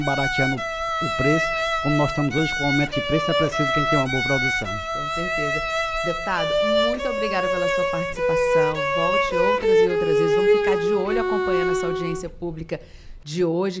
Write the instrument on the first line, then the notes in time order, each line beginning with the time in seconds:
violin
0.00 F#5
0.57 E5
2.30 F#5
2.91 D5
3.51 E5
4.05 F#5
4.64 E5
6.37 D5
6.98 C#5
8.15 B4
8.75 C#5
9.31 B4
9.61 A4
9.89 G#4
11.06 F#4